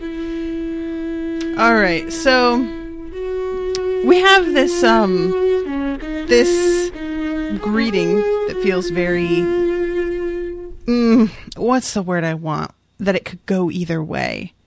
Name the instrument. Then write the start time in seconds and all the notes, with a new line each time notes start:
viola
0.00 E4
3.12 F#4
4.43 F4
5.05 F#4
5.65 C#4
6.01 D#4
6.26 F4
6.94 D#4
7.58 G#4
7.74 C#4
7.86 G#4
8.51 F#4
8.81 F4